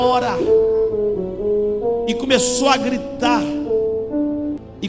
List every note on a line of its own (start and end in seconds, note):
0.00 0.44 B3
0.45 0.90 A3
0.90 1.13 G#3
1.15 1.38 F#3
1.38 1.81 G#3
1.81 2.27 A#3
2.30 2.75 B3
2.75 3.21 C#4
3.21 3.65 D4
3.65 4.10 A3
4.10 4.56 D4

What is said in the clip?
hora, e começou a gritar, e